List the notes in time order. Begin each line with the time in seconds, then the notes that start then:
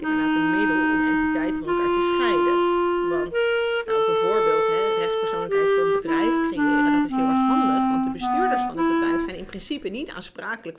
0.00 D#4
1.64 F4
3.30 A#4
3.86 A4
5.48 G4
6.03 E4
6.53 D4
7.07 C4
8.17 B3
8.73 E4